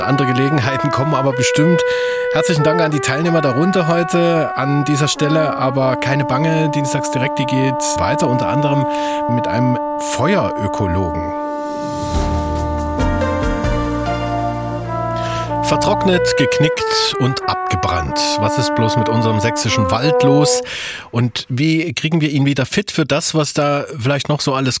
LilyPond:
\new Staff \with { instrumentName = "trombone" } { \time 4/4 \tempo 4 = 93 fis'4 e'4 b'2 | a'8 g'8 fis'2. | cis'4 d'2.~ | d'1~ |
d'1~ | d'2. e'4 | d'4 b'4 a'8 g'8 fis'4 | d'2~ d'8 c'8 b4 | }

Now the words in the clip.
Andere Gelegenheiten kommen aber bestimmt. Herzlichen Dank an die Teilnehmer darunter heute an dieser Stelle, aber keine Bange, Dienstags direkt, die geht weiter, unter anderem mit einem Feuerökologen. Vertrocknet, geknickt und abgebrannt. Was ist bloß mit unserem sächsischen Wald los? Und wie kriegen wir ihn wieder fit für das, was da vielleicht noch so alles